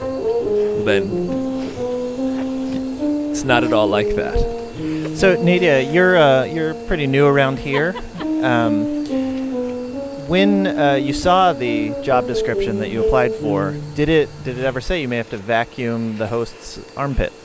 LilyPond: \new Staff \with { instrumentName = "tuba" } { \time 4/4 \tempo 4 = 139 c'8 ais8 gis4 g8 f8 c'4 | b4 c'2 d'4 | dis'4 gis4 ais4 dis4 | ais1~ |
ais2. dis'4 | d'4 c'4 b4 cis'4 | d'2 cis'4 d'8 cis'8 | b8 a8 g4 a4 d4 | }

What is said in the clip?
Then it's not at all like that. So Nadia, you're uh, you're pretty new around here. um, when uh, you saw the job description that you applied for, did it did it ever say you may have to vacuum the host's armpit?